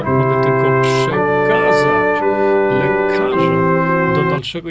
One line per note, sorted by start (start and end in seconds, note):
0.00 1.10 C3
0.00 1.09 E4
0.00 1.11 C5
0.06 1.11 G4
1.10 2.19 F#3
1.10 3.31 D4
1.10 2.20 A4
1.10 2.20 D5
2.19 2.74 G3
2.19 3.85 G4
2.19 3.30 B4
2.77 3.31 F#3
3.31 4.38 E3
3.31 4.38 C4
3.31 4.38 C5
3.85 4.38 F#4